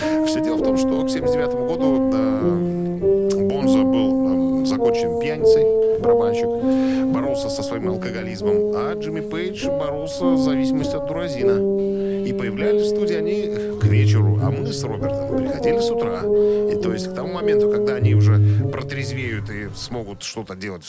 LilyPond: \new Staff \with { instrumentName = "tuba" } { \time 4/4 \tempo 4 = 100 dis'4 c'4 b4 c'4 | f4 g4 c'2 | ais4 a4 ais4 c'4 | cis'4 fis4 gis2 |
cis'4 c'4 cis'4 g4~ | g4 gis2 gis,4 | cis4 cis'8 c'16 cis'16 ais4 gis4 | fis4 gis4 gis,4 cis4 | }